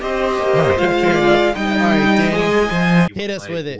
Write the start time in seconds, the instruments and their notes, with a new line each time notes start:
0.00 cello C4, viola G4, violin C5 D#5
0.37 cello A#3
0.76 cello G#3, viola F4, violin F5
1.13 violin D5
1.55 cello G3, viola D#4, violin D#5 G5
2.31 cello G#3, viola G#4, violin G#5
2.70 cello F3, viola C5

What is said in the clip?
All right, actually, fair enough. All right, Danny, possibly gonna be hit us with it.